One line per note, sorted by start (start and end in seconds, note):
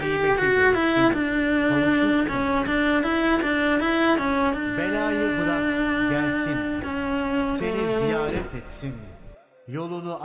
0.00 0.38 G4
0.38 0.74 F#4
0.74 1.12 E4
1.13 2.26 D4
2.28 2.65 C#4
2.66 3.03 D4
3.03 3.41 E4
3.42 3.79 D4
3.79 4.17 E4
4.18 4.53 C#4
4.53 6.81 D4
6.83 7.59 C#4
7.59 8.35 A3